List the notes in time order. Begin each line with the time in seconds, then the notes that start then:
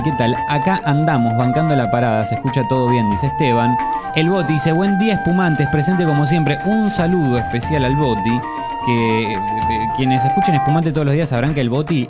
0.00 A5
0.81 F5
2.42 A#5
3.21 A5
4.02 G5
7.61 A5
8.41 A#5
9.22 A5
10.04 G5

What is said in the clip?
¿Qué tal? Acá andamos bancando la parada, se escucha todo bien, dice Esteban. El Boti dice, buen día espumantes, presente como siempre. Un saludo especial al Boti, que eh, quienes escuchen espumante todos los días sabrán que el Boti